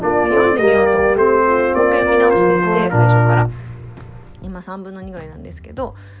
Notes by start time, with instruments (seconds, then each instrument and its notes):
0.00 tuba A#3, trombone D4, horn F4, trumpet D5
0.29 tuba A3, trombone C4
0.57 tuba G3, trombone A#3, horn G4, trumpet D#5
0.86 trumpet D5
1.14 tuba A3, trombone C4, trumpet C5
1.45 horn F4
1.74 tuba A#3, trumpet D5
2.03 trombone A#3
2.30 tuba F3, trumpet C5
2.63 trombone A3
2.90 tuba A#2, trombone D4, trumpet A#4